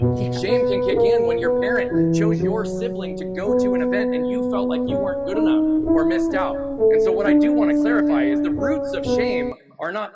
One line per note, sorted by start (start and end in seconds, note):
0.00 0.47 B2
0.47 0.95 B3
0.95 1.42 A#3
1.42 1.90 B3
1.90 2.38 E3
2.40 3.45 F#3
3.45 4.88 B3
4.88 5.33 C#4
5.33 5.80 D#4
5.86 6.31 E4
6.31 6.78 C#4
6.78 7.24 A3
7.24 8.55 D4
8.57 9.05 C#4
9.05 9.52 B3